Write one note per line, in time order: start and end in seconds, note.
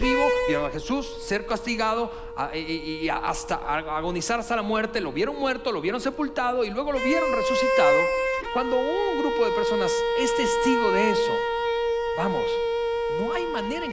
0.01 0.74 B4
0.74 6.95 A#4
6.95 8.42 C5
8.43 13.92 A#4